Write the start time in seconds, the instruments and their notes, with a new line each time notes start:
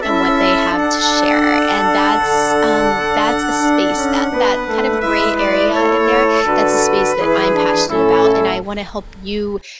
0.00 bassoon C#4, saxophone E4, trumpet A4, violin E5
0.70 bassoon D4, saxophone D4
0.78 violin F#5
2.16 bassoon D3
3.58 bassoon D4
3.95 bassoon C#4
4.32 bassoon B3, trumpet B4
4.66 bassoon A3
4.99 bassoon G#3, saxophone E4, violin E5
5.38 violin D5
5.72 bassoon A3, trumpet A4, violin C#5
6.43 bassoon D3, saxophone F#4, violin B4
7.16 bassoon E3, saxophone E4, trumpet G#4
7.52 saxophone D4
7.87 bassoon A2, saxophone C#4, trumpet E4, violin A4